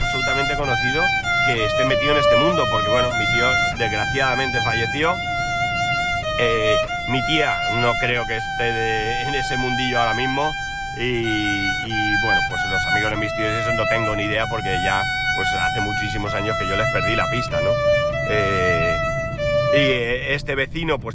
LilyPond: \new Staff \with { instrumentName = "violin" } { \time 4/4 \tempo 4 = 96 f''4 g''4 f''8 dis''8 d''4 | dis''4 f''4 g''2 | f''2 dis''4 f''4~ | f''4 g''2.~ |
g''2 fis''4 g''4 | fis''4 e''2 fis''4~ | fis''2 e''2 | d''4 e''2 d''4 | }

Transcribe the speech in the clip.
absolutamente conocido que esté metido en este mundo, porque bueno, mi tío desgraciadamente falleció. Eh, mi tía no creo que esté en ese mundillo ahora mismo. Y, bueno, pues los amigos de mis tíos eso no tengo ni idea porque ya pues hace muchísimos años que yo les perdí la pista, ¿no? Eh, y eh, este vecino pues